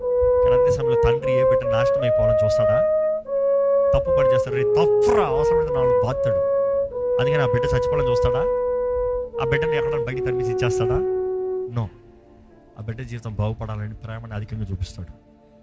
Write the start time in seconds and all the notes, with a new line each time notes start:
0.00 B4
0.79 A#4
1.21 C5
1.61 C#5
1.99 D#5
3.25 C#5
4.04 C5
4.47 G#4
5.26 A#4
5.66 B4
6.08 C#5
6.91 B4
9.33 A#4
10.10 F#4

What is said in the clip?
కానీ అదే సమయంలో తండ్రి ఏ బిడ్డ నాశనం అయిపోవాలని చూస్తాడా? తప్పు పని చేస్తాడు. రే తప్పురా అవసరమైతే నాలుగు బాధతాడు. అందుకని ఆ బిడ్డ చచ్చిపోవాలని చూస్తాడా? ఆ బిడ్డని ఎక్కడైనా బయట తరిమిసి ఇచ్చేస్తాడా? నో. ఆ బిడ్డ జీవితం బాగుపడాలని ప్రేమను అధికంగా చూపిస్తాడు.